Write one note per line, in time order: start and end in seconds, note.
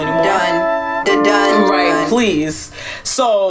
0.00 1.08 C#4
0.00 1.05 E4
0.00 1.05 E5
0.00 1.07 A5
1.05 2.14 D4
1.05 2.12 F4
1.05 2.10 A4
1.05 2.13 D5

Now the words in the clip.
anymore. Done. The done. Right, done. please. So